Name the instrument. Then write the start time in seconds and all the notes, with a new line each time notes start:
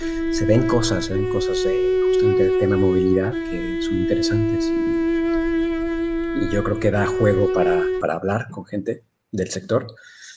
viola
0.00 E4
1.10 F#4
3.31 E4
6.93 F#4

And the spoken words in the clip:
se ven cosas, se ven cosas de justamente el tema movilidad que son interesantes y, y yo creo que da juego para, para, hablar con gente del sector.